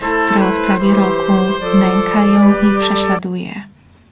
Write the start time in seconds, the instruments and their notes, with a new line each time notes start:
0.00 bassoon A3, clarinet E4, oboe A4, flute C5
0.40 oboe B4
0.77 bassoon E3, clarinet G4, oboe C5
1.60 bassoon F3, clarinet A4, flute D5
2.39 bassoon G3, clarinet G4, oboe B4
2.80 oboe A4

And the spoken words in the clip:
która od prawie roku nęka ją i prześladuje.